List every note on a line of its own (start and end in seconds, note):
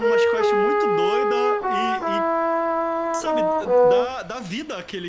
0.00 0.38 A#4
0.38 1.61 G#4
1.62 2.01 F#4
2.01 3.24 E4
3.24 3.64 D#4
3.65 4.06 B3